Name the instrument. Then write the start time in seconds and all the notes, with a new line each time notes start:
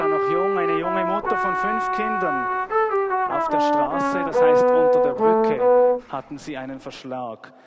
trombone
0.00 G4
0.82 E4
1.25 F#4
2.70 A4
2.90 G4
3.09 F#4
3.30 E4
3.49 D4
3.90 C#4
4.33 B3
5.18 A3
5.57 B3